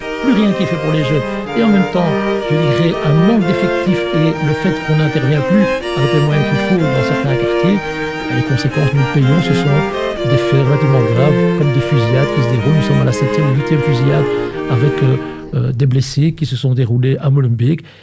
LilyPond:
<<
  \new Staff \with { instrumentName = "violin" } { \time 4/4 \tempo 4 = 124 dis''2. f''4 | dis''4 d''4 dis''4 f''4 | d''4 g''2~ g''8 gis''8 | ais''4 g''4 f''4 d''4 |
g''2 gis''8 g''8 f''4~ | f''8 dis''8 d''4 c''2 | d''2 dis''4 c''4 | ais'4 gis'4 g'2 | }
  \new Staff \with { instrumentName = "violin" } { \time 4/4 ais'4 c''2 ais'4~ | ais'2. c''4 | ais'2. c''4 | d''4 dis''8 d''8 c''4 ais'4~ |
ais'2 gis'8 ais'8 c''8 gis'8 | ais'8 c''8 d''8 ais'4. a'4 | ais'2. gis'4 | f'2 dis'2 | }
  \new Staff \with { instrumentName = "viola" } { \time 4/4 g'2 gis'2 | g'4 f'4 g'4 f'4~ | f'4 dis'2. | f'4 ais4 c'4 f'4 |
dis'2~ dis'8 d'8 c'4 | g'4 f'4 g'4 f'4~ | f'2 dis'2~ | dis'8 d'4. ais2 | }
  \new Staff \with { instrumentName = "cello" } { \time 4/4 dis'8 cis'8 c'8 ais8 gis8 g8 d4 | g4 ais4 a8 g8 a4 | ais4 dis4 dis'8 d'8 c'4 | ais4 g4 a4 ais4 |
dis4 dis'8 d'8 c'8 ais8 gis8 f8 | g8 a8 ais4 dis4 f4 | ais4 gis4 g4 gis4 | ais4 ais,4 dis2 | }
>>